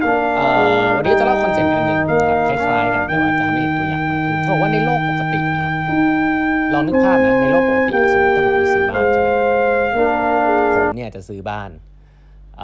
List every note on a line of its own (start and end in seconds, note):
0.00 0.54 A#3
0.00 1.02 D4
0.00 6.89 A#4
0.00 1.02 F5
0.54 1.04 G#3
1.02 1.56 G3
1.02 2.55 D#4
1.02 2.06 G5
1.57 2.07 D#3
2.07 3.08 A#3
2.07 3.08 F5
2.58 3.09 D4
3.08 5.87 D#3
3.08 9.95 D#4
3.08 6.89 G5
5.88 6.90 D#4
6.89 7.92 C4
6.89 7.89 C5
6.89 7.92 G#5
7.89 8.93 A#3
7.89 8.91 G4
7.89 8.93 G5
8.91 9.92 G#3
8.91 9.93 C5
8.91 10.92 F5
9.92 10.92 A#3
9.92 10.92 D4
9.92 10.45 A#4
10.45 10.92 G#4